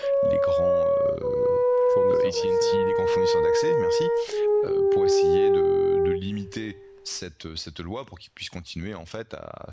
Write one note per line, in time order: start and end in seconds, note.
0.00 1.17 C#5
1.20 2.33 B4
2.33 4.28 A#4
4.28 4.66 G#4
4.66 6.22 G4